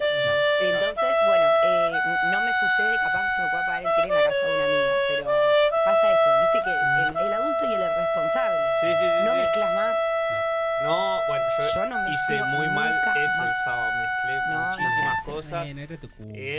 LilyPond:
\new Staff \with { instrumentName = "clarinet" } { \time 4/4 \tempo 4 = 126 d''2 e''2 | fis''1 | e''8 d''8 cis''2 d''4 | e''2 fis''4 e''4~ |
e''1~ | e''1~ | e''4 fis''2.~ | fis''2. a''4 | }